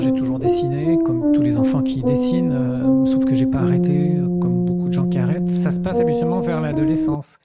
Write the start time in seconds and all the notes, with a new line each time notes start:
0.00 C4
0.43 F4
0.83 E4
1.20 D4
1.55 C4
2.03 B3
2.81 C4
3.57 F3
5.91 A#3
6.71 D#4